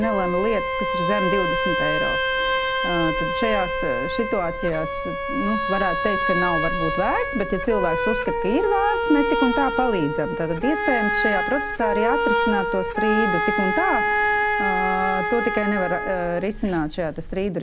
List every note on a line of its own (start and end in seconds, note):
0.00 4.71 C5
4.72 7.66 C#5
7.68 8.25 B4
8.25 10.60 A#4
10.60 11.78 G#4
11.79 12.94 A#4
12.94 16.47 G#4